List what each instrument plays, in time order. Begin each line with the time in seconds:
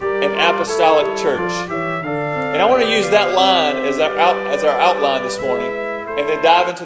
0.00 tuba G3, trombone G4, horn A#4, trumpet D5
0.34 trombone F4
0.65 tuba A3, trombone E4, horn A4, trumpet C#5
1.00 tuba G3
1.34 tuba F3, trombone F4, trumpet D5
1.67 tuba E3, trombone G4, horn C#5, trumpet E5
2.01 tuba D3, trombone A4, horn D5, trumpet F5
2.35 tuba C4
2.69 tuba B3, trombone G4, trumpet G5
3.02 trumpet F5
3.37 tuba C4, trumpet E5
3.68 horn C5
4.03 tuba G3, horn B4, trumpet D5
5.38 tuba G#3, trombone E4, trumpet E5
6.06 tuba A3, horn A4, trumpet C5